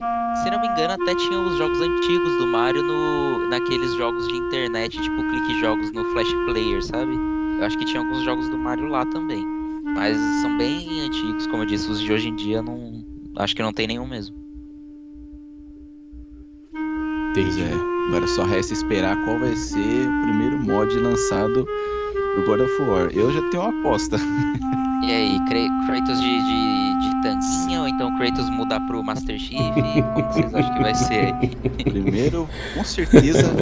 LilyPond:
\new Staff \with { instrumentName = "clarinet" } { \time 4/4 \tempo 4 = 61 ais4 f'2.~ | f'4 dis'4 f'4 dis'4~ | dis'2 d'4 dis'4~ | dis'4 d'2.~ |
d'4 dis'4 f'4 dis'4 | d'4 g'4 gis'8 g'4 f'8 | dis'8 d'8 c'2.~ | c'2 a4 b4 | }